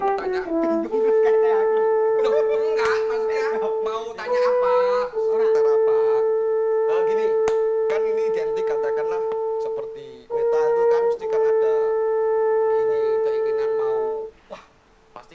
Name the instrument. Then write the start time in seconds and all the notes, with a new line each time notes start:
horn
0.00 G4
0.22 F#4
0.45 E4
0.89 A4
4.25 B4
5.13 A4
10.30 A#4
11.19 A4